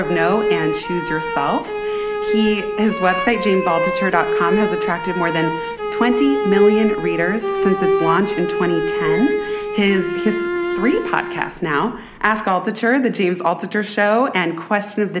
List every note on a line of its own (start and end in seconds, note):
0.00 0.81 G#4
0.81 1.64 A#4
1.66 2.88 G#4
2.88 3.30 C#5
3.32 4.11 C5
4.11 4.93 G#4
4.94 5.76 A#4
5.76 7.40 G#4
7.40 8.22 G4
8.22 9.86 G#4
9.87 11.52 F4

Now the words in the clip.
of No and Choose Yourself. He his website jamesaltucher.com has attracted more than 20 million readers since its launch in 2010. His his three podcasts now, Ask Altucher, The James Altucher Show, and Question of the